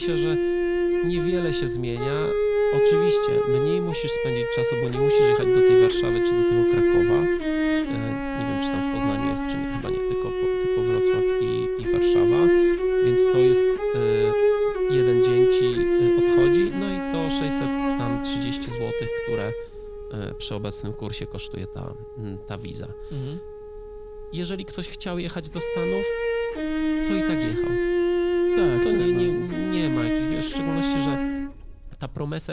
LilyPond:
\new Staff \with { instrumentName = "viola" } { \time 4/4 \tempo 4 = 61 f'2 gis'2 | ais'4 gis'8 fis'8 f'4. dis'8 | cis'2 fis'2 | f'4 fis'4 gis'4 fis'4 |
f'4 cis'2 ais'4 | gis'1~ | gis'2 ais'4 dis'4 | f'2 dis'4 cis'4 | }